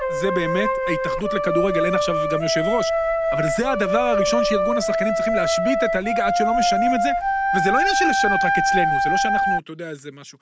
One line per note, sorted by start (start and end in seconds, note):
0.00 1.20 C5
1.22 2.39 D5
2.39 3.59 E5
3.62 4.79 D5
4.79 5.99 E5
6.03 7.19 F5
7.19 9.59 G5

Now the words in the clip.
זה באמת ההתאחדות לכדורגל, אין עכשיו גם יושב ראש, אבל זה הדבר הראשון שארגון השחקנים צריכים להשבית את הליגה עד שלא משנים את זה, וזה לא עניין של לשנות רק אצלנו, זה לא שאנחנו, אתה יודע, זה משהו.